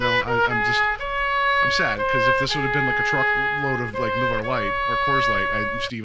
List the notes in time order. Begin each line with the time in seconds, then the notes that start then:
0.00 B4
0.27 A#4
0.49 G#4
0.99 C#5
1.97 C5
2.49 G#4
3.93 C5
4.42 C#5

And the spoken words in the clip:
know I, I'm just I'm sad because if this would have been like a truckload of like Miller Lite or Coors Light, I, Steve,